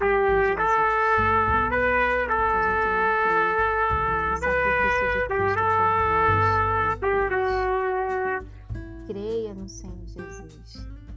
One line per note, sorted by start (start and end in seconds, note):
0.00 0.57 G4
0.58 1.70 A4
1.70 2.28 B4
2.29 4.41 A4
4.41 5.27 B4
5.29 5.55 G4
5.55 6.98 A4
7.01 7.30 G4
7.30 8.44 F#4